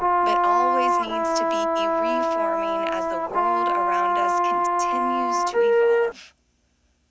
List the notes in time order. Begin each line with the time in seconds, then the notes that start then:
0.00 F4
1.08 E4
3.34 F4
5.53 A#4